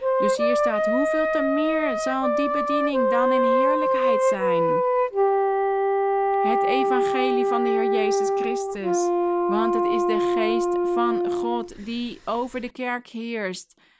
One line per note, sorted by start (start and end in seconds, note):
0.00 0.36 C5
0.36 0.70 D5
0.70 2.16 D#5
2.21 2.91 D5
2.91 4.37 C5
4.37 5.10 B4
5.10 8.76 G4
8.78 11.71 F4